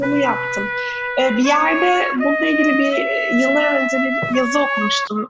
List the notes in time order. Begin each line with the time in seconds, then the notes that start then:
0.01 B4
1.44 C#5
2.19 D#5
2.91 E5
4.33 C#5